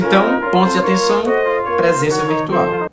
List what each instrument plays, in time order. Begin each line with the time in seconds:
0.00 tuba A#3, trombone C#4, horn F4, trumpet A#4
0.17 tuba C4, trombone D#4
0.41 tuba C#4, trombone F4, horn A#4
0.61 tuba C4, horn A4, trumpet C5
0.81 tuba A#3, horn A#4, trumpet C#5
1.23 tuba A3, trombone F#4, horn C5, trumpet D#5
1.45 trombone F4
1.64 tuba A#3, horn A#4, trumpet C#5
1.86 trumpet C5
2.06 tuba D#3, trombone F#4, trumpet C#5
2.28 trombone D#4
2.47 tuba F3, trombone C4, horn A4, trumpet C5
2.71 trombone F4
2.80 trombone D#4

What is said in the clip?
Então, pontos de atenção, presença virtual.